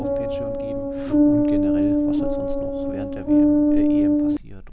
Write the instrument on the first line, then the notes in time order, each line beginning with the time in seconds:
tuba
0.00 C#4
1.10 D4
2.17 C#4
3.26 D4